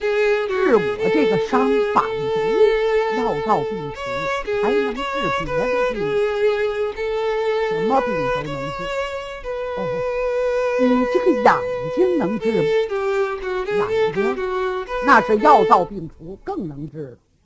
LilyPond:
\new Staff \with { instrumentName = "violin" } { \time 4/4 \tempo 4 = 121 gis'4 fis'8 gis'8 a'4 gis'4 | a'1 | cis''4 gis'4 cis''4 b'4 | gis'2 a'2 |
b'4 cis''2 b'4~ | b'1~ | b'4 a'4 g'4 fis'8 gis'8 | a'8 g'8 fis'4 b'4 a'4 | }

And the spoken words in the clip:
治我这个伤板毒，药到病除，还能治别的病？什么病都能治。哦，哎，这个眼睛能治吗？眼睛，那是药到病除，更能治。